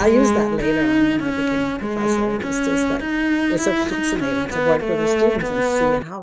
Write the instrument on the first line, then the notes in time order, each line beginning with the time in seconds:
cello
0.00 G#3
0.61 D#4
1.19 C#4
1.80 G#3
2.42 C#4
2.99 D#4
3.58 E4
3.89 D#4
4.19 C#4
4.49 B3
4.80 A3
5.41 B3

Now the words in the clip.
I used that later on when I became a professor. It was just like, it was so fascinating to work with the students and see how